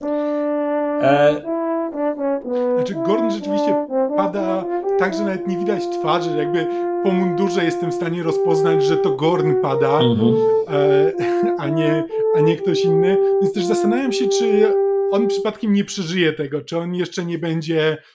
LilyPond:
\new Staff \with { instrumentName = "horn" } { \time 4/4 \tempo 4 = 124 d'2. e'4 | d'8 cis'8 b4 e'4 d'4 | c'8 d'8 e'8 f'8 g'8 e'8 f'4~ | f'1~ |
f'4 g'2 fis'4 | ais'4 a'4 g'4 f'4 | e'4 a'4 g'2 | f'4 g'2. | }